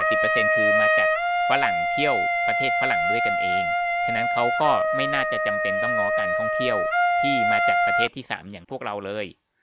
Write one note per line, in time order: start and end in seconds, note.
0.00 1.15 D#5
1.15 4.62 F5
4.63 6.91 D#5
6.91 8.06 F5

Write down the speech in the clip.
80%คือมาจาก ฝรั่งเที่ยวประเทศฝรั่งด้วยกันเองฉะนั้นเขาก็ไม่น่าจะจำเป็นต้องง้อการท่องเที่ยวที่มาจากประเทศที่สามอย่างพวกเราเลย